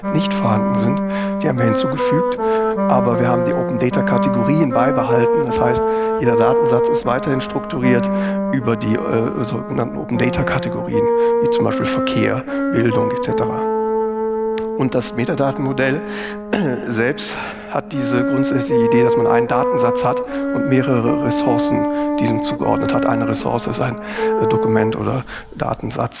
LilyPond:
\new Staff \with { instrumentName = "bassoon" } { \time 4/4 \tempo 4 = 77 g2 c'8 b8 a8 g8 | f4 g4 c'8 ais8 a4 | ais4 gis4 g4 gis4~ | gis4 f4 ais4 c'4 |
cis'8 b8 a2 gis4~ | gis2. cis'4 | ais4 b4 cis'4 d'4~ | d'4 cis'4 gis4 a4 | }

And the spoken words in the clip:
nicht vorhanden sind, die haben wir hinzugefügt, aber wir haben die Open Data Kategorien beibehalten. Das heißt, jeder Datensatz ist weiterhin strukturiert über die äh, sogenannten Open Data Kategorien, wie zum Beispiel Verkehr, Bildung etc. Und das Metadatenmodell selbst hat diese grundsätzliche Idee, dass man einen Datensatz hat und mehrere Ressourcen diesem zugeordnet hat. Eine Ressource ist ein äh, Dokument oder Datensatz